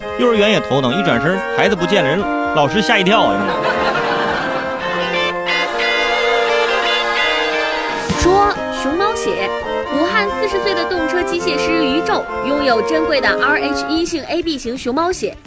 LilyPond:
<<
  \new Staff \with { instrumentName = "clarinet" } { \time 4/4 \tempo 4 = 137 dis''2 f''4 g''4 | gis''4 f''4 g''4 f''4 | dis''4 g''2 a''4~ | a''4 f''2. |
gis''8 g''4. gis''8 ais''4 gis''8~ | gis''8 ais''2. a''8 | g''2 f''2~ | f''4 cis''4 dis''4 f''4 | }
  \new Staff \with { instrumentName = "violin" } { \time 4/4 c''2 cis''2 | c''4 ais'2. | c''4 d''4 c''2~ | c''4 d''2.~ |
d''8 ais'2. dis''8~ | dis''4. d''8 c''8 d''4 c''8 | d''4 c''8 g'8 a'2 | c''4 ais'4 gis'2 | }
  \new Staff \with { instrumentName = "trombone" } { \time 4/4 gis'2. ais'4 | dis'4 f'4 dis'4 f'4~ | f'2 e'4 f'4~ | f'2 ais'4. f'8~ |
f'8 dis'2 f'4 dis'8 | f'8 g'4 f'8 dis'8 f'4.~ | f'4 e'4 c'2 | f'2 dis'4 cis'4 | }
  \new Staff \with { instrumentName = "bassoon" } { \time 4/4 gis2 cis'4 ais4 | c'4 d'4 dis'4 d'4 | a4 ais4 c'4 f4~ | f4 ais2.~ |
ais8 dis4 dis'4 d'4 c'8~ | c'8 ais4. a8 d'8 g8 c'8 | ais4 c'4 f2 | a4 ais4 c'4 cis'4 | }
>>